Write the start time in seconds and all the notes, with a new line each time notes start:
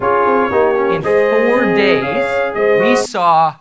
0.00 C#4 F4 G#4 C#5
0.25 C4
0.50 A#3 D#4 G4
0.75 C#4
1.03 G#3 G#4 C5 D#5
1.51 C4 G#4
2.01 C#4 C#5 F5
2.54 G#3 C5 D#5
2.79 F#4